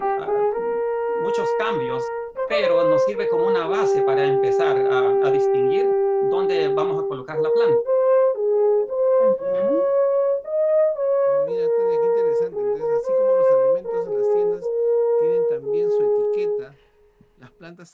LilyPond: \new Staff \with { instrumentName = "horn" } { \time 4/4 \tempo 4 = 115 g'8 gis'8 ais'2.~ | ais'8 c''16 d''16 c''4 ais'4 g'4~ | g'1~ | g'2 ais'4 c''4 |
gis'4 c''4 cis''2 | dis''4 cis''4 ais'2 | gis'8 ais'8 c''4. ais'8 gis'4 | ais'2 gis'2 | }